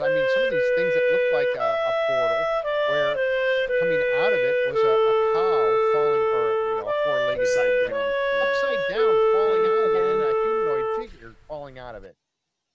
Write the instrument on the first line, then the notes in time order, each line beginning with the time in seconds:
clarinet
0.00 C5
0.51 B4
1.58 E5
2.63 D5
3.15 C5
3.68 B4
4.72 A4
6.85 D5
7.36 B4
7.90 C#5
8.95 A4